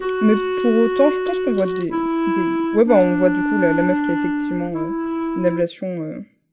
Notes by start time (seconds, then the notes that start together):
0.00 F#4
1.88 E4
2.84 D4
4.70 E4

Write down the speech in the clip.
Mais pour autant, je pense qu'on voit des, des. Ouais, bah on voit du coup la, meuf qui a effectivement euh, une ablation euh,